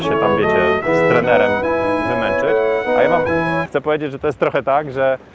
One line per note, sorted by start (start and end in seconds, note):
0.00 0.23 A3
0.00 0.20 C#4
0.00 0.41 E4
0.00 0.41 C#5
0.20 0.42 G#3
0.20 0.40 B3
0.41 0.82 F#3
0.41 0.82 A3
0.41 0.82 F#4
0.41 0.82 D#5
0.82 1.20 E3
0.82 1.23 B3
0.82 1.21 G#4
0.82 1.22 E5
1.20 1.61 B3
1.20 1.63 D#4
1.20 2.03 B4
1.20 1.63 F#5
1.62 1.81 E4
1.62 2.85 E4
1.62 2.44 G#5
1.81 2.02 D#4
2.02 2.23 C#4
2.02 2.84 C#5
2.25 2.45 B3
2.45 2.85 A3
2.45 3.25 F#5
2.84 3.25 B3
2.84 3.25 D#4
2.84 3.44 B4
3.25 3.66 E3
3.25 3.66 E4
3.25 3.66 G#5
3.44 3.65 C#5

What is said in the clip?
się tam, wiecie, z trenerem wymęczyć. A ja Wam chcę powiedzieć, że to jest trochę tak, że